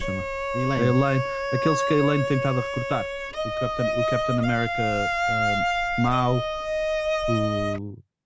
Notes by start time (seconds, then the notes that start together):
0.00 C#5
3.33 D#5
4.43 F5
6.11 D#5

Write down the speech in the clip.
Se chama? A Elaine. Elaine, aqueles que a Elaine tem estado a recrutar. O Captain, o Captain America um, mau, o,